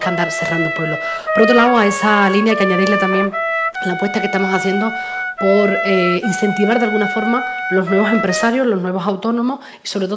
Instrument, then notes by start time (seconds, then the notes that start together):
trumpet
0.00 E5
1.25 D#5
1.65 C#5
2.48 D5
3.31 E5
3.74 F#5
5.37 E5
6.21 F#5
7.85 E5
8.27 D#5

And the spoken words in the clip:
que andar cerrando pueblos. Por otro lado, a esa línea hay que añadirle también la apuesta que estamos haciendo por eh, incentivar de alguna forma los nuevos empresarios, los nuevos autónomos y sobre todo